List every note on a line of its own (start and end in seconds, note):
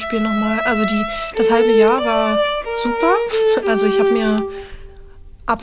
0.00 1.32 E5
1.35 1.97 A4
1.97 2.63 D5
2.64 3.30 A#4
3.30 3.62 A4
3.62 4.61 G4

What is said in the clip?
Spiel nochmal. Also die, das halbe Jahr war super. Also ich habe mir ab